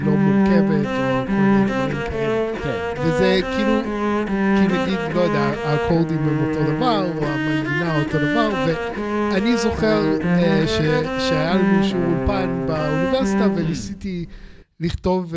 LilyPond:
\new Staff \with { instrumentName = "cello" } { \time 4/4 \tempo 4 = 141 g2 c'4 g4 | c'8 ais8 a4 ais4 b4 | c'4 gis4 g4 c'8 ais8 | gis4 ais4 dis2~ |
dis4 dis'4 f'8 dis'8 d'4 | c'8 ais8 gis4 ais4 dis4 | f8 g8 a8 b8 c'4 g4 | c2 c'4 g4 | }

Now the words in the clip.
לא מורכבת, או כל מיני דברים כאלה. כן. וזה כאילו, כי נגיד, לא יודע, האקורדים הם אותו דבר, או המנגינה אותו דבר, ואני זוכר אה, ש, שהיה לנו שיעור אולפן באוניברסיטה, וניסיתי לכתוב,